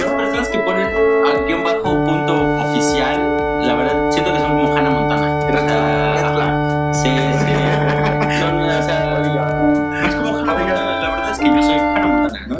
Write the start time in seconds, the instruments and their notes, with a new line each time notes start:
0.00 tuba C#4, trombone C#4, horn A4, trumpet E5
0.49 trombone E4
0.92 tuba A3, trombone C#4
1.84 tuba D3, trombone D4, trumpet F#5
9.58 tuba D4
10.47 tuba C#4, trombone E4, trumpet G5
11.38 tuba D4, trombone D4, trumpet F5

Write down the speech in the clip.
esas personas que ponen al guion bajo punto oficial, la verdad siento que son como Hannah Montana. Red O sea, flag, red flag. Sí, sí. Son, o sea, es como Hannah. Montana. La verdad es que yo soy Hannah Montana, ¿no?